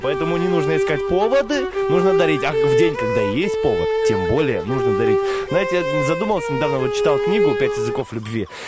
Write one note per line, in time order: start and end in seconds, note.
0.01 1.48 G4
1.51 1.72 F#4
1.73 2.51 G4
2.51 2.93 A4
2.93 3.36 B4
3.41 4.66 A4
4.66 5.47 G4
5.47 6.32 C5
6.36 6.78 A#4
6.78 8.01 G#4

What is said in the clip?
Поэтому не нужно искать поводы, нужно дарить. А в день, когда есть повод, тем более нужно дарить. Знаете, я задумался недавно, вот читал книгу «Пять языков любви»,